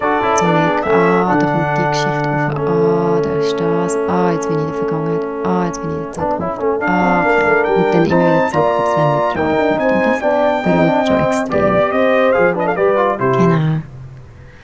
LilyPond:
<<
  \new Staff \with { instrumentName = "trumpet" } { \time 4/4 \tempo 4 = 141 d''2 e''4 fis''4~ | fis''2 e''2~ | e''1~ | e''1 |
f''2 g''4 a''4 | ais''2 g''4 gis''4 | g''2. d''4 | dis''4 f''8 dis''16 f''16 d''4 c''4 | }
  \new Staff \with { instrumentName = "horn" } { \time 4/4 a'4. gis'8 a'2~ | a'1~ | a'1~ | a'1~ |
a'4 ais'2 c''4 | d''2 ais'4 c''4 | d''4 dis''2 d''4 | c''4. b'16 a'16 b'4 g'4 | }
  \new Staff \with { instrumentName = "trombone" } { \time 4/4 fis'8 e'8 d'4 cis'4 d'4~ | d'2 cis'2~ | cis'1~ | cis'2~ cis'8 d'8 e'8 cis'8 |
d'2. dis'4 | f'2 dis'2 | d'4 dis'8 d'8 c'4 g'4~ | g'4 gis'8 d'8 g'8 f'8 e'4 | }
  \new Staff \with { instrumentName = "tuba" } { \time 4/4 d'8 cis'8 b4 a4 d4~ | d2 a2~ | a1~ | a2~ a8 b8 cis'8 a8 |
d'8 c'8 ais8 a8 g4 c'4 | ais2 dis'8 d'8 c'4 | b4 c'2 b4 | c'4 f4 g4 c4 | }
>>